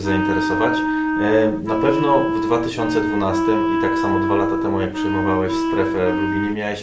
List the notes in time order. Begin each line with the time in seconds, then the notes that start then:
0.00 D#4
1.63 E4
2.73 D#4
3.27 E4
4.90 D#4
5.44 E4
6.01 D#4